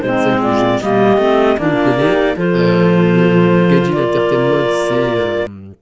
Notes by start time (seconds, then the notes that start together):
0.00 G#3 C4 D#4 C5
0.41 F4 D5
0.81 G3 A#3 G4 D#5
1.17 A3 C4
1.57 A#3 D4 F4 D5
1.96 D#4 G4
2.35 F3 F4 A4 C5
3.92 A#3 A#4 D5